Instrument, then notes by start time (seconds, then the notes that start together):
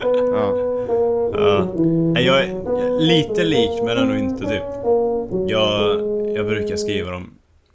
tuba
0.01 B3
0.87 A#3
1.32 G#3
1.56 F#3
1.75 E3
2.21 F#3
2.65 B3
3.07 A#3
3.28 G#3
3.53 A#3
3.94 C4
4.43 C#4
4.83 A#3
5.31 F#3
5.77 G#3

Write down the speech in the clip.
Ja. Ja. Jag är jag lite lik men ändå inte typ. Jag, jag brukar skriva dem